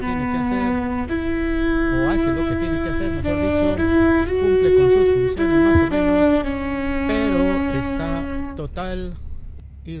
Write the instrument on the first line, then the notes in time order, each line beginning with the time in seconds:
viola
0.00 B3
1.09 E4
3.23 D4
3.77 E4
4.27 F#4
5.37 E4
5.90 D4
6.43 C#4